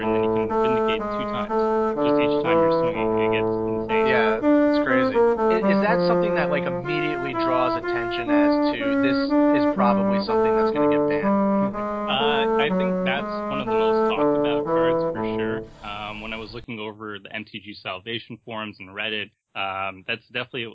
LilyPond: \new Staff \with { instrumentName = "bassoon" } { \time 4/4 \tempo 4 = 123 a,4 a4 gis4 a4 | d4 e4 a,2 | a4 d'4 c'8 ais8 a8 g8 | f2 f'4 e'4 |
f'4 d'4 cis'4 d'4 | g4 a4 d4 g4 | gis4 a4 fis4 gis4 | a4 d4 e4 a,4 | }